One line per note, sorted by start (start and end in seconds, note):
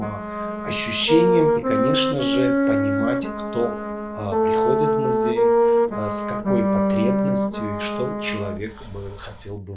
0.00 1.06 G#3
1.06 1.60 A#3
1.62 2.15 C4
2.16 3.22 C#4
3.22 4.29 G#3
4.29 5.34 A3
5.34 5.88 A#3
5.89 6.43 G#3
6.43 7.50 G3
7.50 8.58 G#3